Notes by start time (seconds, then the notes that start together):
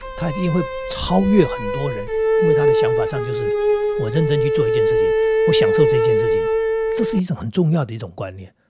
0.00 C5
1.04 B4
2.07 A4
3.10 G#4
4.13 A4